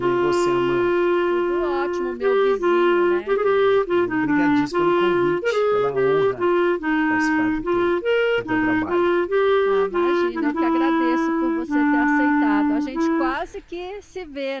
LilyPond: \new Staff \with { instrumentName = "clarinet" } { \time 4/4 \tempo 4 = 144 f'1~ | f'4~ f'16 g'4 f'4. g'16 | gis'16 g'4 f'8 dis'8 d'4 f'8.~ | f'4 ais'16 gis'4 g'4 f'8.~ |
f'16 dis'2 f'4 ais'8.~ | ais'16 dis'4 f'4 g'4. f'16~ | f'8. e'16 d'16 e'2~ e'8. | d'2. e'4 | }